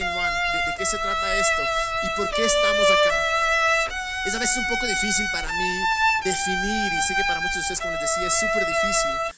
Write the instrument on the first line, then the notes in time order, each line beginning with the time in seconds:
violin
0.00 F5
0.78 E5
2.32 D5
3.10 E5
3.90 F#5
5.48 A5
6.21 G5
7.80 E5